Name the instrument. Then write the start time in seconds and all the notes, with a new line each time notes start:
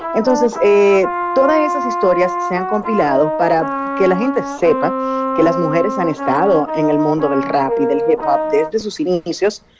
trombone
0.00 E4
0.24 D4
0.55 E4
1.02 F4
2.55 F#4
2.84 F4
3.06 D#4
3.59 C#4
4.63 C4
6.16 C#4
6.65 D#4
7.19 C#4
7.66 A#3
8.21 D#4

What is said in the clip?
Entonces, eh, todas esas historias se han compilado para que la gente sepa que las mujeres han estado en el mundo del rap y del hip hop desde sus inicios.